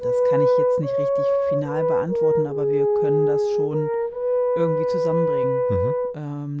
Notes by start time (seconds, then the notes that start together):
0.00 B4
0.81 C#5
1.65 B4
2.08 A#4
2.47 G#4
3.70 A#4
4.11 B4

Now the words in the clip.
Das kann ich jetzt nicht richtig final beantworten, aber wir können das schon irgendwie zusammenbringen. Mhm. Ähm,